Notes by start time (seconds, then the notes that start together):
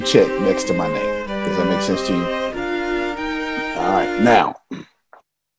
0.00 C4 D#4 G4 C5
0.63 G#3 C5
1.25 G3 G4 B4 D5
1.87 C4 C5 D#5
2.51 D4 F4 A#4 F5
3.14 D#4 G5
3.78 D4 F4 F5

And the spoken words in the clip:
Check next to my name. Does that make sense to you? Mm-hmm. All right. Now,